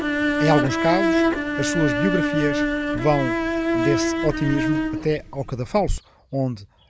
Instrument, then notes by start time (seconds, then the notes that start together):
cello
0.00 D4
0.67 E4
1.34 D4
2.98 E4
4.30 D#4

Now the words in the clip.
Em alguns casos, as suas biografias vão desse otimismo até ao cadafalso, onde